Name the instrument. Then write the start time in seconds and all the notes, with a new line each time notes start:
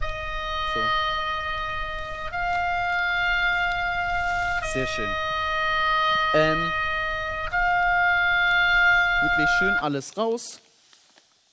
oboe
0.01 D#5
2.31 F5
4.61 D#5
7.51 F5